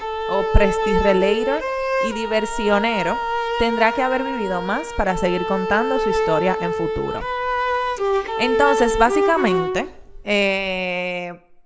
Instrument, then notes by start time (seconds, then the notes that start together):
violin
0.00 A4
1.59 C5
2.10 A#4
5.06 A4
7.21 B4
7.98 G4
8.26 A4
9.07 G4
9.34 F#4